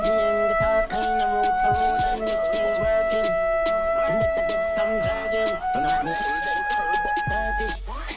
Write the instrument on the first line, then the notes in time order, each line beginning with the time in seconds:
flute
0.00 E5
0.88 F#5
2.18 E5
5.59 F#5
6.04 G#5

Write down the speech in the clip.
day and get all kind of roads a road and it ain't working. Better get some joggings. Tonight me thirty.